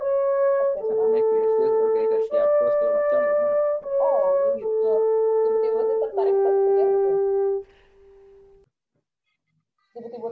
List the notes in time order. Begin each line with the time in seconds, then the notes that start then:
0.00 C#5
0.80 A4
2.30 D5
3.83 C#5
4.61 A4
6.12 G4